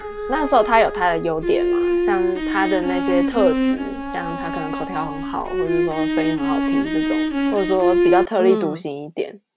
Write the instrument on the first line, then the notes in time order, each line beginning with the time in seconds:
viola
0.00 G#4
1.42 F4
2.35 D#4
2.82 C#4
3.32 C4
3.77 C#4
5.46 F#4
5.67 F4
5.91 D#4
6.38 C#4
6.84 D#4
7.31 C#4
7.56 D#4
7.80 F4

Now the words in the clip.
那时候他有他的优点嘛，像是他的那些特质，像他可能口条很好，或者说声音很好听这种，或者说比较特立独行一点，